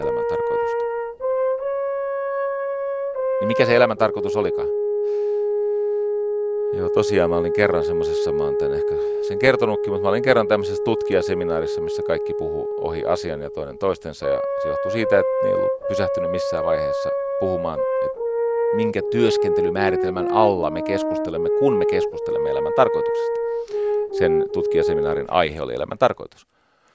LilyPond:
\new Staff \with { instrumentName = "horn" } { \time 4/4 \tempo 4 = 76 ais'4. c''8 cis''2 | c''4 gis'2.~ | gis'1~ | gis'1~ |
gis'2 cis''4 c''4 | cis''2~ cis''8 c''8 ais'4 | gis'4 fis'8 f'8 dis'4 gis'4 | ais'2 gis'8 g'8 gis'4 | }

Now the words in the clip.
elämän tarkoitusta. Niin mikä se elämän tarkoitus olikaan? Joo, tosiaan mä olin kerran semmoisessa, mä oon tämän ehkä sen kertonutkin, mutta mä olin kerran tämmöisessä tutkijaseminaarissa, missä kaikki puhu ohi asian ja toinen toistensa, ja se johtuu siitä, että ne ei ollut pysähtynyt missään vaiheessa puhumaan, että minkä työskentelymääritelmän alla me keskustelemme, kun me keskustelemme elämän tarkoituksesta. Sen tutkijaseminaarin aihe oli elämän tarkoitus.